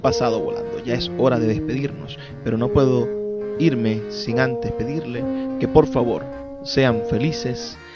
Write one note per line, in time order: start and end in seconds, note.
0.02 0.87 A#3
0.87 1.30 F3
1.30 1.71 D#3
1.71 2.57 C#3
2.57 4.29 G#3
4.29 5.14 A#3
5.15 6.01 C4
6.02 6.86 C#4
6.86 7.72 A#3